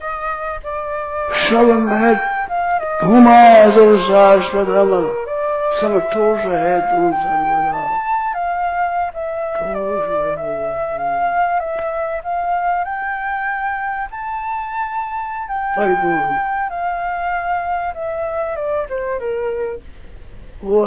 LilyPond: \new Staff \with { instrumentName = "flute" } { \time 4/4 \tempo 4 = 97 dis''4 d''2 g''4 | f''8 dis''8 d''8 c''2 ais'8~ | ais'8 d''4 e''4 f''4 g''8~ | g''8 a''4 f''4~ f''16 e''4 d''16~ |
d''8. e''4 f''4 e''4 f''16~ | f''8. g''2 a''4~ a''16~ | a''4 g''2 f''4~ | f''4 e''4 d''8 c''8 ais'4 | }